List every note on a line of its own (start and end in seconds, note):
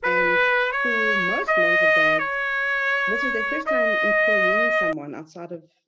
0.03 0.72 B4
0.72 1.45 C#5
1.47 2.18 D#5
2.18 3.65 C#5
3.66 4.93 D#5